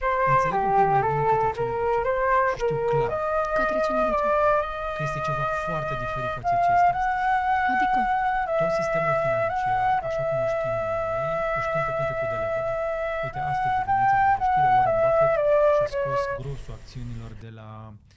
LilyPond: \new Staff \with { instrumentName = "flute" } { \time 4/4 \tempo 4 = 117 c''4 g'4 a'4 ais'4 | c''4 ais'4 dis''2 | d''4 dis''2.~ | dis''8 f''4 fis''2~ fis''8~ |
fis''8 e''2 fis''4 e''8~ | e''1~ | e''2 fis''4 g''4 | fis''4 e''4 d''4 cis''4 | }